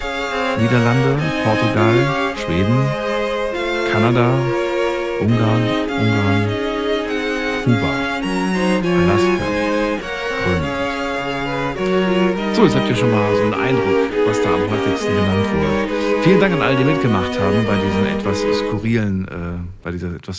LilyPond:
<<
  \new Staff \with { instrumentName = "violin" } { \time 4/4 \tempo 4 = 102 f''4 fis''4 gis''4 f''4 | dis''2 f''4 cis''4~ | cis''4 dis''4 f''4 dis''4 | fis''4 f''4 ais''4 gis''4~ |
gis''4 fis''4 f''2 | cis''4 dis''4 b'4 ais'4 | gis'4 dis''4. cis''8 b'4 | cis''4 dis''2 b'4 | }
  \new Staff \with { instrumentName = "violin" } { \time 4/4 cis''2 dis''4 cis''4 | c''2. ais'4~ | ais'4 gis'2.~ | gis'2 ais'8 c''8 cis''4 |
c''4 cis''2~ cis''8 b'8 | ais'2 gis'4 g'4 | gis'4 g'8 gis'8 ais'4 gis'4~ | gis'8 fis'4 gis'8 ais'4 gis'4 | }
  \new Staff \with { instrumentName = "viola" } { \time 4/4 gis'4 ais'4 dis'4 f'8 g'8 | gis'2 f'2~ | f'4 dis'4 cis'4 dis'4~ | dis'4 cis'4. dis'8 f'4 |
dis'4 ais'4 gis'2 | fis'8 f'8 dis'2 cis'4 | dis'4 cis'8 b8 ais8 dis'4. | cis'4 b4 ais4 dis'4 | }
  \new Staff \with { instrumentName = "cello" } { \time 4/4 cis'8 c'8 ais4 c'4 cis'4 | gis2 a4 ais4~ | ais4 c'4 cis'2 | c'4 cis'4 fis4 f8 fis8 |
gis4 ais8 c'8 cis'4 cis4 | fis4 g4 gis4 ais4 | b4 ais8 gis8 g4 gis4 | ais4 b4 g4 gis4 | }
>>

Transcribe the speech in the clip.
Niederlande, Portugal, Schweden, Kanada, Ungarn, Ungarn, Kuba, Alaska, Grönland. So, jetzt habt ihr schon mal so einen Eindruck, was da am häufigsten genannt wurde. Vielen Dank an all die mitgemacht haben bei diesem etwas skurrilen, äh, bei dieser etwas